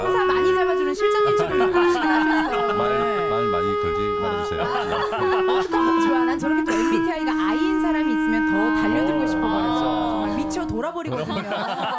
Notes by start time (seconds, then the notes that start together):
0.02 F#4
0.96 G#4
1.48 F#4
1.71 F4
1.98 D#4
2.47 G#4
5.16 F#4
5.68 E4
6.39 D#4
6.64 E4
7.14 D#4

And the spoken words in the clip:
행사 많이 네. 잡아주는 실장님처럼 입고 오시긴 하셨어요. 말, 말 많이 걸지 말아주세요. 아. 네. 어떻게 하면 좋아? 난 저렇게 또 MBTI가 I인 사람이 있으면 더 달려들고 어, 싶어버려. 맞아. 정말 미쳐 돌아버리거든요.